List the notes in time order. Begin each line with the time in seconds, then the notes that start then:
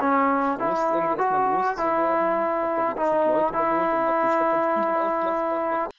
0.00 C#4
0.59 E4
1.18 F#4
1.77 E4
2.96 D#4
3.52 E4